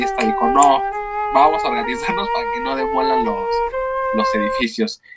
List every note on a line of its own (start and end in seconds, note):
0.00 0.91 G4
0.91 1.83 G#4
1.83 2.75 A#4
2.77 3.23 A4
3.23 3.69 A#4
3.72 4.62 C5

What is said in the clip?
esta dijo, no, vamos a organizarnos para que no demolan los, los edificios.